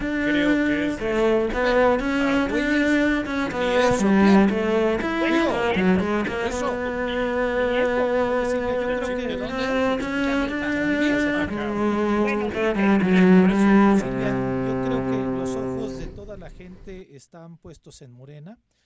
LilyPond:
\new Staff \with { instrumentName = "cello" } { \time 4/4 \tempo 4 = 120 d'2 a4 b4 | cis'4 d'4. cis'8 b4 | g4 a4 e'4 ais8 fis8 | gis8 ais8 b2.~ |
b2. c'4 | cis'4 d'2 gis4~ | gis4 a8 g8 fis4 g4 | c1 | }